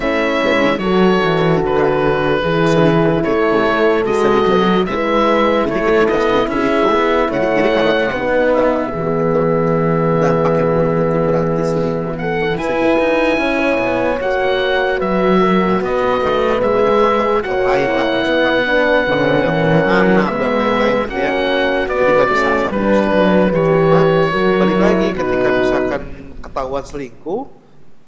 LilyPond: <<
  \new Staff \with { instrumentName = "oboe" } { \time 4/4 \tempo 4 = 74 e''4 cis''4 b'2 | cis''4 dis''4 e''4 cis''8 dis''8 | e''4 fis''4. e''4.~ | e''2. fis''8 gis''8~ |
gis''4. fis''4 e''4 dis''8~ | dis''8 e''4 fis''2~ fis''8~ | fis''4 e''4 fis''4 d''4 | b'4 cis''2 b'4 | }
  \new Staff \with { instrumentName = "horn" } { \time 4/4 e'4 a'2 gis'4 | a'2 b'4 a'4 | gis'4 cis''4 b'4 gis'4~ | gis'2. a'8 b'8~ |
b'8 cis''2 b'8 ais'8 b'8~ | b'4. cis''4 b'4. | ais'4 b'4 fis'2 | b'2 ais'4 fis'4 | }
  \new Staff \with { instrumentName = "horn" } { \time 4/4 cis'4 fis'2 e'4~ | e'4 fis'4 e'2~ | e'2 dis'4 b4~ | b2.~ b8 e'8~ |
e'4. fis'2~ fis'8~ | fis'8 gis'4 fis'8 e'4 d'8 cis'8~ | cis'4 b4 cis'4 b8 cis'8 | d'4 g'4 fis'8 e'8 dis'4 | }
  \new Staff \with { instrumentName = "cello" } { \time 4/4 a8 gis8 fis8 e8 d4 e4 | a4 gis8 fis8 gis4 a8 b8 | cis'8 b8 a4 b4 e4~ | e2.~ e8 e'8 |
dis'8 cis'8 b8 ais4 fis4 b8 | a8 gis4 ais4 b4 d8 | e8 fis8 gis4 ais4 b8 a8 | g8 fis8 e4 fis4 b,4 | }
>>